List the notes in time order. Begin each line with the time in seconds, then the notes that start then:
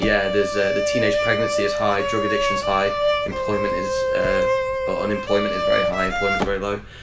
0.00 D5
1.98 C#5
2.63 D5
3.31 C5
5.26 D5
5.93 E5
6.10 F5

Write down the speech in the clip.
Yeah, there's uh, the teenage pregnancy is high, drug addiction's high, employment is uh, well, unemployment is very high, employment's very low,